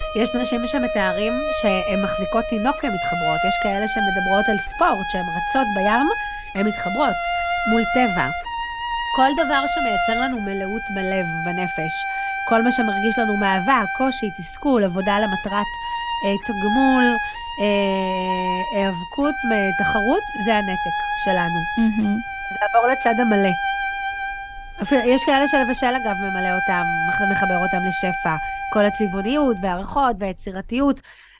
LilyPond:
\new Staff \with { instrumentName = "violin" } { \time 4/4 \tempo 4 = 64 dis''2. f''4 | g''4 gis''2 f''4~ | f''4 ais''4 f''4 g''4~ | g''1 |
gis''8 ais''4 gis''4 ais''4.~ | ais''8 g''4 gis''2 g''8~ | g''2~ g''8 gis''16 ais''16 gis''8 g''8~ | g''1 | }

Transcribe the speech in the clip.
יש נשים שמתארים שהן מחזיקות תינוק, הן מתחברות. יש כאלה שמדברות על ספורט, שהן רצות בים, הן מתחברות מול טבע. כל דבר שמייצר לנו מלאות בלב, בנפש, כל מה שמרגיש לנו מאבק, קושי, תסכול, עבודה למטרת תגמול, אה, היאבקות, אה, תחרות, זה הנתק שלנו. Mm-hmm. אז לעבור לצד המלא. יש כאלה שלבשל אגב ממלא אותם, מחבר אותם לשפע. כל הצבעוניות והערכות והיצירתיות.